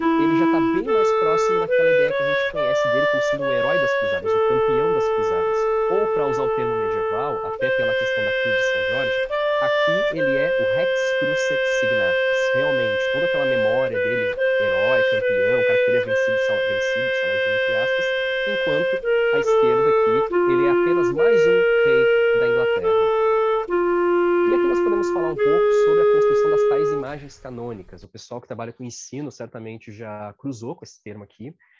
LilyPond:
\new Staff \with { instrumentName = "clarinet" } { \time 4/4 \tempo 4 = 71 e'4 a'4 b'8 cis''8 d''4 | cis''4 a'2.~ | a'4 c''2 d''4 | c''1~ |
c''8 b'8 c''4 b'4 c''4~ | c''2~ c''8 ais'8 a'4 | f'4 ais'2 a'4 | f'2 gis'2 | }